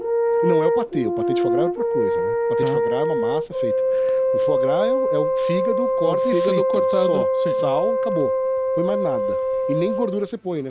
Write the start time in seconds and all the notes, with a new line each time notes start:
0.00 A#4
0.91 F4
1.75 A#4
3.51 C5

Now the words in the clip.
E não é o patê, o patê de foie gras é outra coisa, né? O patê de Tá. foie gras é uma massa feita. O foie gras é o, é o fígado, corta e fígado frita, cortado, só. sim. Sal, acabou. Põe mais nada. E nem gordura você põe, né?